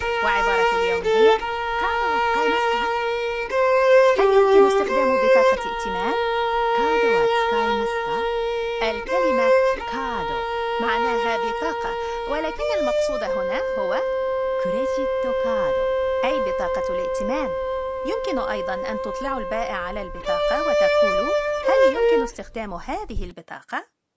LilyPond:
\new Staff \with { instrumentName = "violin" } { \time 4/4 \tempo 4 = 86 ais'4. a'8 ais'2~ | ais'4 c''4 g'4 c''4 | ais'1~ | ais'4 c''4 ais'2~ |
ais'2 d''4 c''4~ | c''1~ | c''1~ | c''4 d''2 c''8 ais'8 | }